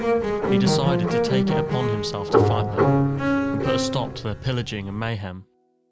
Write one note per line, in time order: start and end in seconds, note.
0.00 0.21 A#3
0.22 0.43 G#3
0.45 0.66 G3
0.66 0.84 D#3
0.84 1.05 F3
1.09 1.27 A#3
1.27 1.49 G3
1.49 1.70 D#3
1.70 2.33 G#3
2.37 2.79 G#2
2.81 3.17 C#3
3.17 3.60 C#4
3.63 4.06 C4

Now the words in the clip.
He decided to take it upon himself to fight them and put a stop to their pillaging and mayhem.